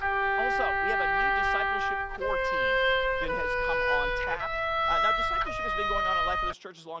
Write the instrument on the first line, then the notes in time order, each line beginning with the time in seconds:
oboe
0.00 G4
2.20 C5
3.27 B4
4.39 E5
5.44 D#5